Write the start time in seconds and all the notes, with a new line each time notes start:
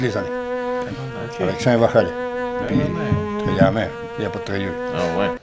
0.00 B3
0.88 A#3
1.79 B3
2.70 G#3
3.59 A#3
4.50 B3